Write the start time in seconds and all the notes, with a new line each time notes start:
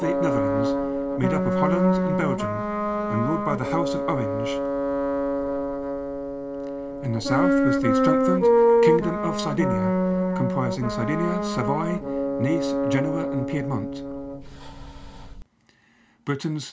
0.00 C#3
1.21 F#3
2.37 G#3
3.60 C#3
7.23 C#4
7.81 C4
8.40 A#3
8.99 G#3
9.57 F#3
10.80 G#3
11.99 C#3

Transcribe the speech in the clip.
the Netherlands, made up of Holland and Belgium, and ruled by the House of Orange. In the south was the strengthened Kingdom of Sardinia, comprising Sardinia, Savoy, Nice, Genoa, and Piedmont. Britain's